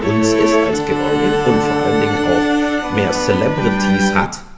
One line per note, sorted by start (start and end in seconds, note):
0.00 0.74 A3
0.00 0.70 E4
0.00 2.82 A4
0.00 0.72 C#5
0.70 2.15 D3
0.70 4.23 D4
0.70 3.54 F#5
2.16 2.82 D4
2.82 3.52 B3
2.82 4.24 B4
3.56 4.26 G3
3.56 4.26 G5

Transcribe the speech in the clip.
uns ist als Georgien und vor allen Dingen auch mehr Celebrities hat,